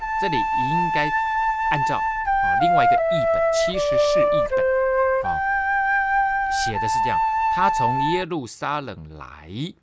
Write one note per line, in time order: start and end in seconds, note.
0.00 2.25 A5
2.25 2.59 G5
2.59 2.97 F5
2.97 3.72 E5
3.73 4.48 D5
4.50 5.22 C5
5.22 6.72 G5
6.73 8.22 A5